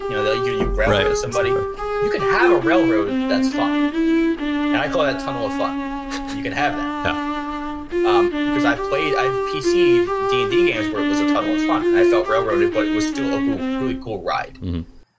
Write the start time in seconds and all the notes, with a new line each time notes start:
0.00 G4
0.86 G#4
1.31 G4
1.77 G#4
2.19 G4
2.38 F4
2.62 E4
3.07 C4
3.52 D4
3.92 E4
4.39 D4
4.82 C#4
6.56 D4
7.91 F4
8.31 D4
8.77 G4
9.63 F4
10.06 G4
10.50 F4
10.73 D#4
10.96 D4
11.39 D#4
11.80 F4
12.24 G4
12.50 F4
12.72 D#4
13.12 C#4
13.57 C4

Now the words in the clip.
You know, you, you railroad somebody. exactly. You can have a railroad that's fun, and I call that tunnel of fun. You can have that. yeah because I've played, I've PC'd D and D games where it was a tunnel of fun, and I felt railroaded, but it was still a cool, really cool ride. Mhm.